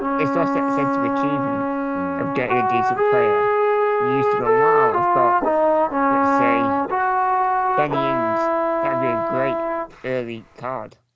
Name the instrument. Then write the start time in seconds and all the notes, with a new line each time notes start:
trombone
0.00 C#4
2.49 F#4
2.96 G#4
4.44 A4
4.93 F4
5.44 D#4
5.90 C#4
6.89 F#4
7.92 E4